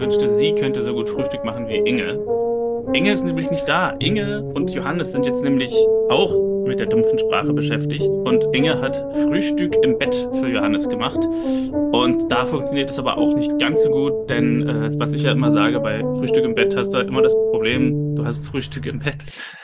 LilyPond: \new Staff \with { instrumentName = "tuba" } { \time 4/4 \tempo 4 = 105 gis2 cis'4 gis4 | ais4 c'4 cis'4 cis4 | fis4 b4 a4 g4 | a4 d4 g8 a8 b8 cis'8 |
d'4 a8 b8 c'8 d'8 b8 e'8 | c'8 d'8 e'8 b8 cis'4 d'4 | a4 d2 d'8 cis'8 | b8 a8 g4 a4 d4 | }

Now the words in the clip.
wünschte, sie könnte so gut Frühstück machen wie Inge. Inge ist nämlich nicht da. Inge und Johannes sind jetzt nämlich auch mit der dumpfen Sprache beschäftigt und Inge hat Frühstück im Bett für Johannes gemacht. Und da funktioniert es aber auch nicht ganz so gut, denn äh, was ich ja immer sage, bei Frühstück im Bett hast du halt immer das Problem, du hast Frühstück im Bett,